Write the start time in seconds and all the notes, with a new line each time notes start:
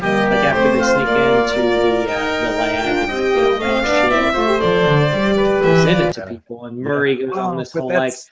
0.00 G3 A#3 G4 D#5
0.31 D5
0.53 A3 C4 C5
0.78 F4
1.03 A#3 D5
1.54 F4 A#4
2.04 D#4 G5
2.83 D4 F4
3.07 C4 G4 D#5
3.33 A#3
3.58 A3 C4 F5
3.82 B3 D4 D5
4.10 C4 E4 E5
4.33 A3 F4 C5
4.46 G4
4.58 F3 A4 D5
4.85 D3
5.11 G3 G4
5.36 B4
5.63 E3 E5
5.85 F4 D5